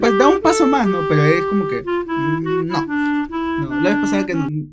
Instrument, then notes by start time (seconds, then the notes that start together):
clarinet
0.01 G4
0.41 A4
0.82 G4
1.84 F4
2.05 E4
2.42 F#4
2.68 E4
2.86 D4
3.29 E4
3.66 D4
4.28 C#4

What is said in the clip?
pues, da un paso más, ¿no? Pero es como que, mm, no. No, la vez pasada que no-